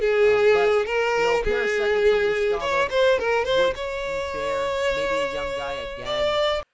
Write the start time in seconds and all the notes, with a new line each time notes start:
0.00 G#4
0.85 A#4
1.44 G#4
2.60 C#5
2.90 C5
3.18 A#4
3.44 C5
3.75 C#5
6.04 D5